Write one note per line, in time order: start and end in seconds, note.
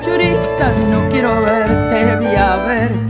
0.00 1.64 A3
0.00 1.10 E4
0.00 1.65 C#5
0.00 1.11 A5
1.10 2.20 A4
1.10 1.65 E5
1.64 2.19 D4
1.64 2.76 D5
1.64 2.20 F#5
2.21 2.76 B3
2.21 2.48 D4
2.21 2.76 G5
2.48 2.76 E4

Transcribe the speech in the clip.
churita, no quiero verte, voy a ver